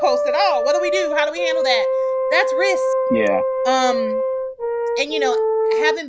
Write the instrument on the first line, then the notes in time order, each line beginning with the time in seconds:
horn
0.00 D5
1.36 C5
4.59 A#4
5.09 A4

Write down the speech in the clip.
post at all? What do we do? How do we handle that? That's risk. Yeah. Um, and you know, having